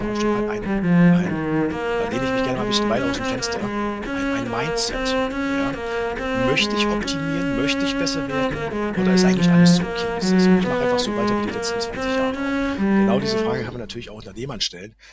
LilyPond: \new Staff \with { instrumentName = "cello" } { \time 4/4 \tempo 4 = 141 gis4. g8 f4 dis4 | ais4 c'4 gis4 cis'8 c'8 | ais8 gis4 cis'4 ais4 c'8~ | c'8 cis'4 ais4 c'4 gis8~ |
gis8 cis'2. c'8 | ais8 gis8 fis4 f4 ais4 | fis4 b4 gis4 ais4 | c'4 cis'4 g4 a4 | }